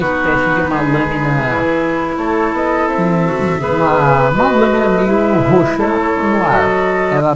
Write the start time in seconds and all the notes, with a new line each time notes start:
0.00 B3 D#4 F#4 B4
0.71 G#3 G#4
1.47 E3 E4
2.17 A3 A4 C#5
2.52 B3 D#5
2.87 C4 E5
3.25 F#4
3.58 B3 G#4 B4
4.34 F#4 D#5
4.71 A3
5.04 G#3 E4 E5
5.77 A3 A4 C#5
6.15 G#3
6.49 F#3 F#4 D#5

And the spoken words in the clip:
espécie de uma lâmina uma, uma lâmina meio roxa no ar. Ela